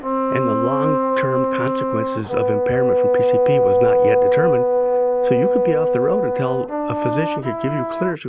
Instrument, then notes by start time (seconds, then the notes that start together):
trombone
0.00 C4
2.27 B3
6.68 D4
7.41 E4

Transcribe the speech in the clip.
And the long term consequences of impairment from PCP was not yet determined. So you could be off the road until a physician could give you clearance to